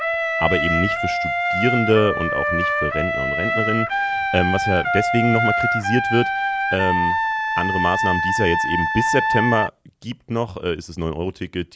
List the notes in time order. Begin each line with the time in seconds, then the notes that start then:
0.00 E5
0.96 F5
1.94 D5
2.91 E5
3.89 G5
4.84 F5
5.82 G5
6.78 A5